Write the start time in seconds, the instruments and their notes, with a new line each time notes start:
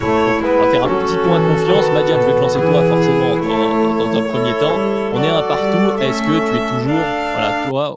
0.00 trombone A3, double bass A3, clarinet E4, violin C#5
0.41 double bass G#3, trombone B3, violin B4
0.84 double bass F#3, trombone C#4, clarinet F#4, violin A4
1.26 double bass E3
1.72 double bass D#3, trombone B3
2.14 double bass B2
2.56 double bass E3, clarinet E4, violin G#4
3.40 double bass A3, trombone A3, violin C#5
4.29 trombone E4, clarinet A4
4.71 double bass G3
5.14 double bass F#3, trombone F#4, violin D5
5.56 double bass G3
5.97 double bass A3, trombone C#4, violin E5
6.83 trombone D4, double bass D4, violin F5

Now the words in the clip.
Donc, on va faire un petit point confiance. Madiane, je vais te lancer toi forcément dans, un premier temps. On est un partout. Est-ce que tu es toujours, voilà, toi,